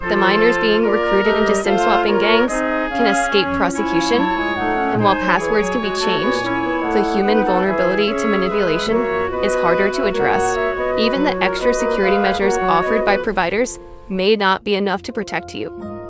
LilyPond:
<<
  \new Staff \with { instrumentName = "flute" } { \time 4/4 \tempo 4 = 145 c''2 d''4 dis''4 | f''4 cis''4 dis''4 f''4 | cis''4 gis''4 a''8 gis''8 fis''4 | gis''2~ gis''8 a''8 gis''4~ |
gis''8 fis''2 e''4.~ | e''2~ e''8 dis''4. | e''8 fis''4 e''8 dis''4 cis''4 | dis''4 f''4 fis''4 dis''4 | }
  \new Staff \with { instrumentName = "oboe" } { \time 4/4 a'2 ais'2 | c''4 ais'4 gis'2~ | gis'4 cis''2. | c''4 cis''2.~ |
cis''4. b'8 a'8 gis'4 cis''8~ | cis''8 b'4 cis''4 b'4.~ | b'8 cis''2 b'4 ais'8 | b'2 cis''4. b'8 | }
  \new Staff \with { instrumentName = "clarinet" } { \time 4/4 f'2. g'4 | f'2 dis'4 cis'4~ | cis'4 e'2 dis'8 cis'8 | dis'4 gis'4 fis'4. e'8~ |
e'4. dis'4 e'4 gis'8~ | gis'4. fis'2~ fis'8~ | fis'1~ | fis'4 gis'4 fis'2 | }
  \new Staff \with { instrumentName = "bassoon" } { \time 4/4 f2 ais4 a8 g8 | a4 ais4 c'4 cis'4~ | cis'2 fis8 gis8 a4 | gis8 fis8 e8 fis8 gis8 a8 b8 cis'8 |
b8 a4 b4 e4 cis'8~ | cis'8 gis4 ais4 b4.~ | b8 ais4. b4 fis4 | b8 ais8 gis4 ais8 fis8 b4 | }
>>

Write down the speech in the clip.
The minors being recruited into SIM swapping gangs can escape prosecution. And while passwords can be changed, the human vulnerability to manipulation is harder to address. Even the extra security measures offered by providers may not be enough to protect you.